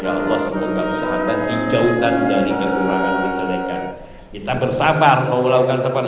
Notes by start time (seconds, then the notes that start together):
0.00 G#3 D4 F4 A#4
0.51 F#3 D#4 A#4 D#5
0.99 B3
1.26 G#4
1.47 C4
1.96 C#4 F5
2.47 F#3 A#4 F#5